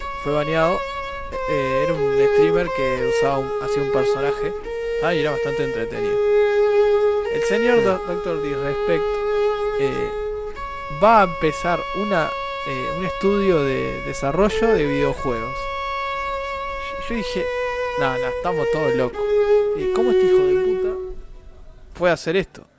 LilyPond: \new Staff \with { instrumentName = "viola" } { \time 4/4 \tempo 4 = 91 cis''2 c''4 gis'4 | c''8 ais'8 gis'2 ais'4~ | ais'4 gis'2 ais'4 | gis'1 |
cis''1~ | cis''2 a'8 b'8 cis''4~ | cis''2 b'2 | ais'4 gis'4 fis'2 | }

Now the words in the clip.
fue baneado. eh, eh, era un streamer que usaba un, hacía un personaje ¿tá? y era bastante entretenido. El señor Mm. Do- Doctor Disrespect eh, va a empezar una, eh, un estudio de desarrollo de videojuegos. Yo- Yo dije, no, no, estamos todos locos. ¿Y ¿Cómo este hijo de puta puede hacer esto?